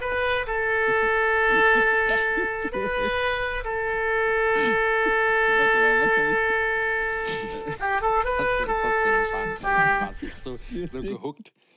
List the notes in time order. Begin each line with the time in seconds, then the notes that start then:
0.00 B4
0.46 A4
2.72 B4
3.64 A4
7.79 G4
8.01 A4
8.24 B4
8.67 A4
9.63 G4